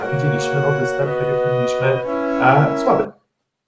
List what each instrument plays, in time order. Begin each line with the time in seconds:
0.00 double bass A#3, clarinet F#4 F#5, horn C#5
1.03 double bass B3, horn B4, clarinet D#5
2.03 double bass C#4, clarinet E4 E5
2.54 horn A#4